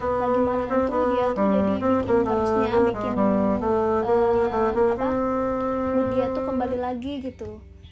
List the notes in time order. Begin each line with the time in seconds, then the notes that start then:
0.00 B3
0.69 C4
0.90 B3
1.35 G3
1.80 C4
2.07 A#3
2.24 A3
2.70 A#3
2.93 G#3
3.15 G3
3.59 A3
4.05 A#3
4.51 A3
4.74 A#3
4.96 C4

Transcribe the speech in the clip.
lagi marahan tuh dia tuh jadi bikin harusnya bikin uh, apa mood dia tuh kembali lagi gitu.